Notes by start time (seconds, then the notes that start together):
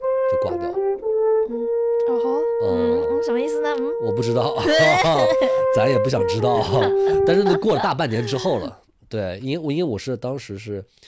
0.00 C5
0.49 F4
0.73 G4
1.01 A4
1.50 A#4
5.15 C5
6.15 A#4
6.38 G#4
6.68 G4